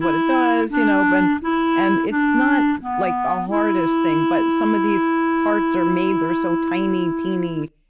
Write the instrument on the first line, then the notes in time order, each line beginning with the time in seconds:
clarinet
0.00 E4
0.70 D4
1.41 E4
2.09 D4
2.79 B3
3.48 E4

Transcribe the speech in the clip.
what it does, you know, and and it's not like the hardest thing, but some of these parts are made, they're so tiny, teeny,